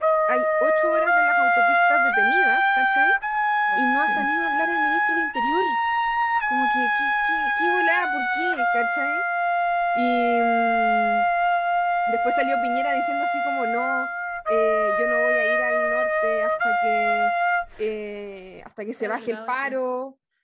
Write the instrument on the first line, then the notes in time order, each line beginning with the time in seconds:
trumpet
0.00 D#5
1.06 F5
2.12 G5
3.21 G#5
5.34 A#5
6.40 G#5
8.01 F#5
8.56 F5
14.45 D#5
16.59 F5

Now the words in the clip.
hay ocho horas de las autopistas detenidas, ¿cachai? y no ha Sí. salido a hablar el ministro del Interior. Como que, ¿qué, qué, qué volada? ¿Por qué? ¿Cachai? Y mm, después salió Piñera diciendo así como, no, eh, yo no voy a ir al norte hasta que, eh, hasta que se baje el paro.